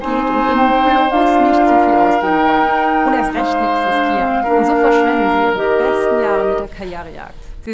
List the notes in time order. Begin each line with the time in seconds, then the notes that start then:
0.00 C4 D#4 C5 G#5
0.56 G5
1.10 D4 F4 F5
1.66 A#4
2.20 D#4 G5
3.34 G#3 C5 F5
3.89 D4
4.16 C4
4.43 A#3 D4 A#4
5.54 D#3 G4 D#5